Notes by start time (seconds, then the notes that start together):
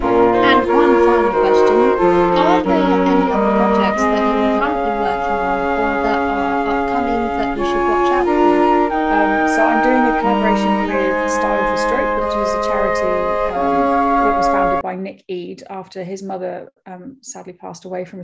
0.00 A#2 C#4 F4 A#4
0.33 D#4 C5
0.62 A#3 F4 A#4 C#5
1.31 D#3 F#4 C5
1.96 F3 F4 A4
2.33 D#4
2.62 F#3 C#4 A#4
3.27 G3 A#3 D#5
3.95 G#3 C4 G#4
4.60 C#3 C#4 F5
7.56 F4 C#5 G#5
8.24 D4 A#4 A#5
8.90 D#4 G5
10.21 G3 A#5
10.87 G#3 C5 G#5
12.19 G#4 D#5
13.51 C#4 C#5 F5